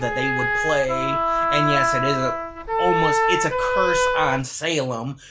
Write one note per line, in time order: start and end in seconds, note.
0.00 0.87 G#4
0.87 2.64 E4
2.67 3.50 A4
3.50 4.38 B4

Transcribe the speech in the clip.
that they would play. And yes, it is a almost it's a curse on Salem.